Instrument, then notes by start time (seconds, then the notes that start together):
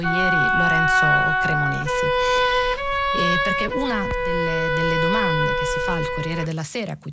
oboe
0.03 F#4
1.85 B4
2.77 C#5
3.70 B4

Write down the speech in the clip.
ieri Lorenzo Cremonesi. Eh, perché una delle, delle, domande che si fa al Corriere della Sera, a cui